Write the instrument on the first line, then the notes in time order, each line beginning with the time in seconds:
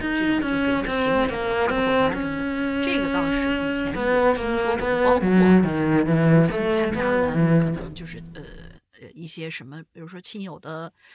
cello
0.00 D#4
0.42 C#4
0.86 C4
1.29 A#3
1.69 C4
2.12 C#4
3.94 B3
4.36 A#3
4.79 B3
5.21 F#3
5.63 D#3
6.06 E3
6.51 A3
6.94 B3
7.33 E3